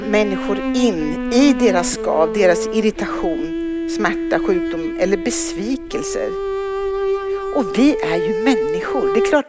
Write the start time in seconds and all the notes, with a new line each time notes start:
0.00 C4
0.97 B3
1.94 A3
2.96 E4
5.90 G4
7.88 A4
8.84 G4